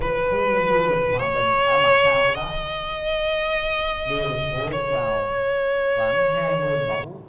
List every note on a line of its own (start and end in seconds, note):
0.01 1.19 B4
1.19 2.35 C#5
2.35 4.70 D#5
4.71 7.04 C#5